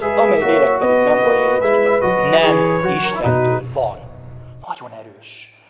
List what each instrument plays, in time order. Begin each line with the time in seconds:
0.00 tuba G#3, trombone G#4, horn B4, trumpet E5
0.40 tuba A#3, trombone F#4, horn C#5
0.80 tuba B3, horn B4, trumpet D#5
1.23 tuba A#3
1.61 tuba G#3, trombone E4, trumpet E5
2.00 tuba F#3, trombone F#4, trumpet D#5
2.41 tuba E3, trombone G#4, trumpet C#5
2.82 tuba F#3, trombone F#4
3.02 horn A#4
3.14 trombone E4
3.22 tuba B2, trombone D#4, horn F#4, trumpet B4